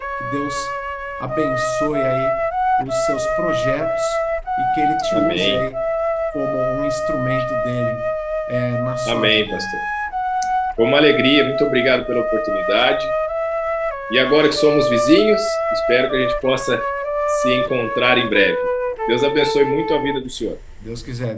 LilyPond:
\new Staff \with { instrumentName = "flute" } { \time 4/4 \tempo 4 = 95 cis''2 dis''4 e''4 | fis''8 e''8 dis''4 e''4 fis''4 | e''8 dis''8 e''4 dis''2~ | dis''2. gis''4 |
fis''4 e''2 dis''4~ | dis''4 e''4 cis''4 d''4 | e''4. d''8 cis''4 d''4 | cis''4 b'4 a'2 | }